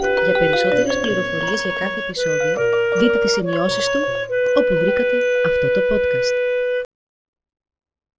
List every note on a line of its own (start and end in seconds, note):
0.02 0.86 B4
0.86 2.15 C#5
2.16 2.57 B4
2.57 3.42 A#4
3.43 4.29 C#5
4.29 6.85 B4